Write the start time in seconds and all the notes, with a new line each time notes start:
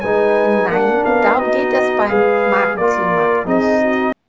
0.00 G#3 D#4 B4 G#5
0.68 A#3 D4 A#4 F#5
1.04 B3 F5
1.38 D#4 F#4 D#5
2.07 G#3 G#4 B4 F5
2.76 A#3 F4 A#4 D5
3.45 C4 D#4 G#4 D#5
3.80 F#4